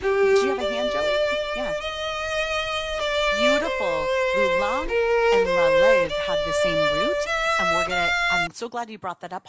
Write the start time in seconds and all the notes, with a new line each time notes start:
0.02 G4
0.60 D5
1.80 D#5
3.00 D5
3.64 C5
4.88 A#4
5.45 C5
6.09 D5
7.26 E5
7.89 F5